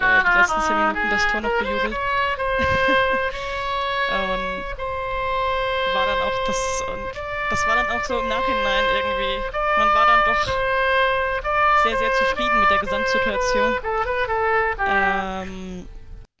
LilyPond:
\new Staff \with { instrumentName = "oboe" } { \time 4/4 \tempo 4 = 126 fis'8 f'8 dis'4 gis'4 ais'8 c''8 | cis''4 c''2 cis''4~ | cis''2 c''2~ | c''2. d''4~ |
d''4 c''2. | d''2 c''2 | d''4 c''4 d''4 c''4 | b'4 a'8 b'8 a'4 g'4 | }